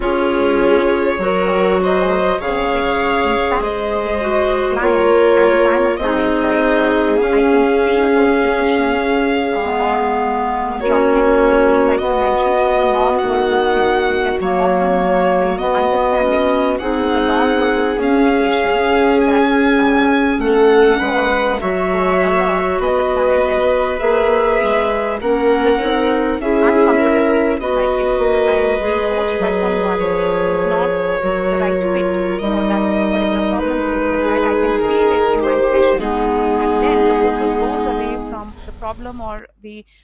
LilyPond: <<
  \new Staff \with { instrumentName = "violin" } { \time 4/4 \tempo 4 = 50 cis''4. dis''8 f''4 dis''4 | cis''4 dis''4 f''2~ | f''4 cis''4 dis''4 fis''4 | cis''4 dis''4 fis''4 f''4 |
gis''4 fis''4 e''4 dis''4 | e''4 fis''4 e''4 dis''4~ | dis''4 cis''2 dis''4 | b'4 ais'8 c''8 gis'2 | }
  \new Staff \with { instrumentName = "viola" } { \time 4/4 gis'4 ais'8 c''8 cis''4 c''4 | ais'4 gis'2.~ | gis'4 fis'2.~ | fis'2 gis'2~ |
gis'4 a'8 b'8 cis''4 b'4~ | b'4 ais'4 gis'8 ais'8 b'4~ | b'2 ais'2~ | ais'8 gis'4 g'8 dis'2 | }
  \new Staff \with { instrumentName = "clarinet" } { \time 4/4 f'4 fis'4 gis'4. fis'8 | f'4 dis'4 cis'2 | b4 cis'4 b2 | ais4 b8 cis'8 dis'4 cis'4~ |
cis'2 fis'2 | gis'4 cis'8 dis'8 e'4 fis'4 | gis'2 fis'8 f'8 dis'4~ | dis'2 b2 | }
  \new Staff \with { instrumentName = "bassoon" } { \time 4/4 cis'4 fis4 cis4 gis4 | ais4 c'4 cis'2 | gis4 ais4 b4 dis4 | fis4 b4 c'4 cis'4~ |
cis'4 a8 gis8 fis4 b4 | ais8 gis8 ais8 c'8 cis'4 b8 ais8 | gis8 fis8 f4 fis4 g4 | gis4 dis4 gis2 | }
>>